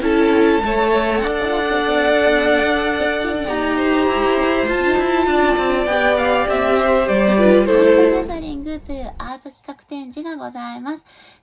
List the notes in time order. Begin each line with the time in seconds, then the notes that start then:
0.00 C#4 E4 A4 A5
0.63 A3 A4 C#5
1.21 D4 D5 F#5
3.47 D#4 G4 A#5
3.76 C5
4.07 E4
4.67 F4 A5
4.97 E4
5.26 D4 D5
5.56 C4
5.85 B3 G4 G5
6.17 F5
6.48 C4 E5
6.80 C5
7.08 G3 D5
7.38 F4 B4
7.65 A3 E4 A4 C5